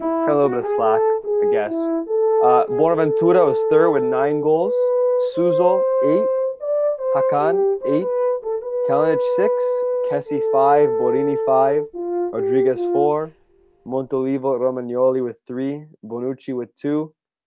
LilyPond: \new Staff \with { instrumentName = "horn" } { \time 4/4 \tempo 4 = 146 e'4 fis'8 gis'8 a'4 gis'4 | e'4 a'4. gis'8 a'4~ | a'2. b'4~ | b'4 c''2. |
d''4 c''4 g'4 c''8 b'8~ | b'8 a'8 b'2.~ | b'4 a'2.~ | a'4 f'4 g'4 f'4 | }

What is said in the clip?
kind of a little bit of slack, I guess. Uh, Bonaventura was third with nine goals. Suso eight, Hakan eight, Kalinic six, Kessie five, Borini five, Rodriguez four, Montolivo Romagnoli with three, Bonucci with two,